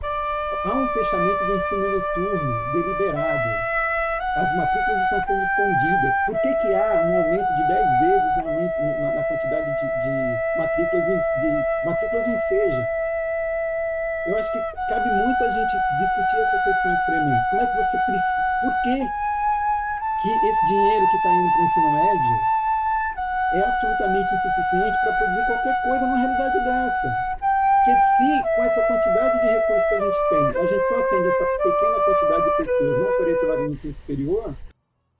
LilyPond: \new Staff \with { instrumentName = "flute" } { \time 4/4 \tempo 4 = 57 d''2. e''4 | fis''4 g''4 e''4 fis''4 | e''1~ | e''2 fis''2~ |
fis''2 gis''4 a''4~ | a''2 fis''2~ | fis''2 g''4 e''4~ | e''8 d''8 c''4 d''4 b'4 | }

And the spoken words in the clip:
Há um fechamento do ensino noturno deliberado. As matrículas estão sendo escondidas. Por que, que há um aumento de 10 vezes um aumento na, na quantidade de, de, matrículas, de matrículas no Enseja? Eu acho que cabe muito a gente discutir essas questões prementes. Como é que você precisa. Por que que esse dinheiro que está indo para o ensino médio é absolutamente insuficiente para produzir qualquer coisa numa realidade dessa. Porque se, com essa quantidade de recursos que a gente tem, a gente só atende essa pequena quantidade de pessoas, não oferece vaga no ensino superior,